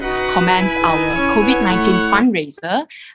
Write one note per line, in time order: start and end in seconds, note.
0.00 0.54 D#4
0.00 0.56 F#4
0.00 1.11 B4
0.00 0.56 F#5
0.54 0.82 E4
0.54 2.22 E4
0.54 1.66 G#5
0.85 1.13 D#4
1.13 1.41 C#4
1.13 2.22 C#5
1.41 1.68 B3
1.66 2.22 A3
1.66 2.21 F#5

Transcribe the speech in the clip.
commence our COVID-19 fundraiser